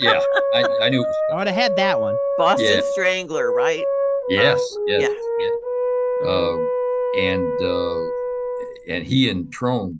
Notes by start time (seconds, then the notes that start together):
0.00 C#5
0.91 D#5
1.39 C#5
3.30 B4
3.75 C#5
4.22 B4
4.71 G#4
5.16 A#4
5.62 B4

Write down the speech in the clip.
yeah, I, I knew it was. I would have had that one. Boston Yeah. Strangler, right? Yes, yes, yeah. yeah. Mhm. Uh, and uh, and he and Trone